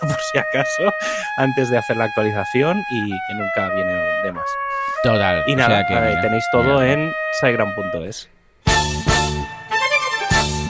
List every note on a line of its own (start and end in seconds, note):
0.00 1.20 D#5
1.20 3.06 G#5
3.10 3.39 F#5
3.39 3.68 E5
3.68 4.30 D#5
4.35 4.95 C#5
4.95 5.57 D#5
5.57 6.79 F5
6.79 8.02 D#5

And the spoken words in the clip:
por si acaso, antes de hacer la actualización y que nunca viene de más. Total. Y nada, tenéis todo en sitegram.es.